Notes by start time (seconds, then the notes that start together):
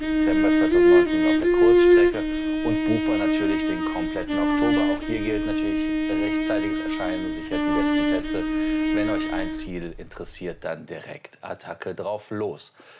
0.00 D#4
0.70 F4
1.05 D#4
1.42 F4
2.12 D#4
4.27 D4
5.00 D#4
7.51 D4
8.22 D#4